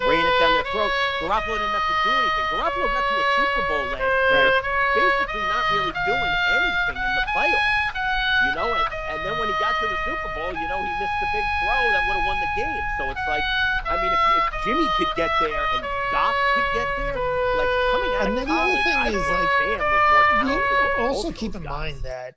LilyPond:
\new Staff \with { instrumentName = "oboe" } { \time 4/4 \tempo 4 = 91 b'4 cis''4 dis''2 | cis''2 c''4 cis''4 | dis''4 f''4. fis''8 gis''4 | fis''4 e''8 dis''2~ dis''8 |
gis''1 | fis''4 e''4 dis''4 e''8 dis''8 | cis''2 b'2 | gis''4 cis''4 d''4 cis''4 | }